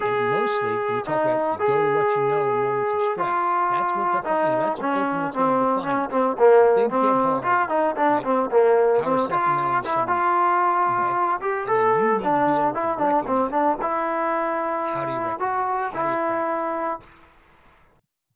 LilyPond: \new Staff \with { instrumentName = "trombone" } { \time 4/4 \tempo 4 = 113 gis'2 dis'4 gis'4~ | gis'2 f'2 | dis'4 cis'4 c'4 cis'8 c'8 | ais4 c'4 f'8 dis'8 d'8 c'8 |
ais4 c'8 f'4 e'8 f'4~ | f'4. g'8 a'4 d'4 | e'8 d'8 c'8 d'8 e'2~ | e'4 fis'4 e'2 | }